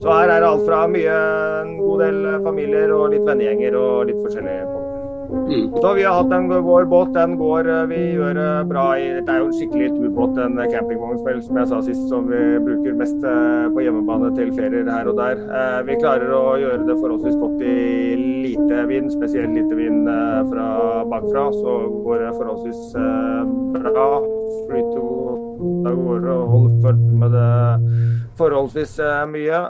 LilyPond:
\new Staff \with { instrumentName = "tuba" } { \time 4/4 \tempo 4 = 68 gis2 g4 gis4~ | gis4 cis'4 c'8 ais8 c'4~ | c'4 f4 f'8 e'8 d'8 c'8 | ais4 c'4 d'4 dis'4 |
c'4 gis4 ais4 dis'8 d'8 | c'4 d'4 dis'8 d'8 c'8 ais8 | gis4 ais4 c'4 a4 | ais4 f4 ais,2 | }